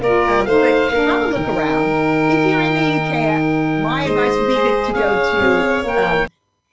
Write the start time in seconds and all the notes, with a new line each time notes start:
0.00 A#3 F4 A#4 D5
0.44 A3 D#4 C5 F5
0.89 A#3 D4 A#4
1.34 D#3 D#4 G5
4.04 G#3 C5 D#5
4.50 G#4
4.93 C#4 C#5 F5
5.39 C4
5.83 A#3 A#4 G5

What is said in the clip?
um, but have a look around. If you're in the UK, my advice would be to go to um,